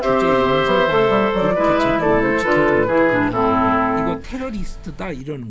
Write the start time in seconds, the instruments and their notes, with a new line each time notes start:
0.00 bassoon C4, clarinet G4, oboe C5, flute E5
0.65 bassoon B3
0.89 bassoon A3, clarinet A4
1.09 bassoon G3
1.33 bassoon F#3, flute D5
1.55 bassoon G#3, clarinet E4, oboe B4
1.78 flute E5
1.99 bassoon A3, oboe A4, flute D5
2.22 flute C5
2.42 bassoon D3, clarinet F4, flute B4
2.86 bassoon E3, clarinet E4, oboe G#4
3.10 clarinet D4
3.31 bassoon A2, clarinet C4, oboe E4, flute A4